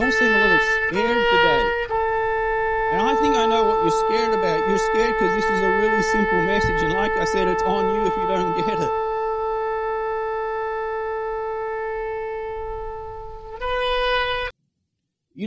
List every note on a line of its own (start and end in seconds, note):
0.00 0.93 A4
0.94 1.88 A#4
1.89 13.60 A4
13.60 14.51 B4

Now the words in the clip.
all seem a little scared today. And I think I know what you're scared about. You're scared because this is a really simple message and like I said, it's on you if you don't get it. You